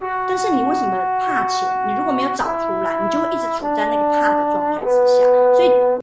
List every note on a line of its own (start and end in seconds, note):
0.00 2.40 F#4
2.44 3.61 E4
3.61 4.81 D4
4.83 6.01 B3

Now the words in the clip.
但是你为什么怕钱？你如果没有找出来，你就会一直处在那个怕的状态之下，所以